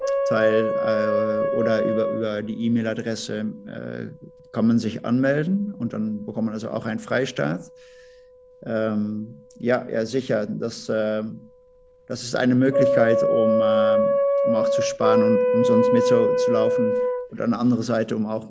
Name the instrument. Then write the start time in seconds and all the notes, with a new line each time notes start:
horn
0.00 C#5
2.29 B4
12.71 C#5
14.99 B4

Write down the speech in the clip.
Teil äh, oder über, über die E-Mail-Adresse äh, kann man sich anmelden und dann bekommt man also auch einen Freistaat. Ähm, ja, ja, sicher. Das, äh, das ist eine Möglichkeit, um, äh, um auch zu sparen und um sonst mitzulaufen. Und an der anderen Seite, um auch